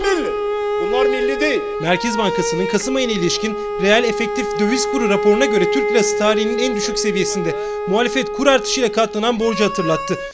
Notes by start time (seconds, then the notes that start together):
0.00 G#4
1.85 A#4
2.81 G#4
9.40 C#5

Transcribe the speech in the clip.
milli? Bunlar milli değil. Merkez Bankası'nın Kasım ayına ilişkin reel efektif döviz kuru raporuna göre Türk lirası tarihinin en düşük seviyesinde. Muhalefet kur artışıyla katlanan borcu hatırlattı.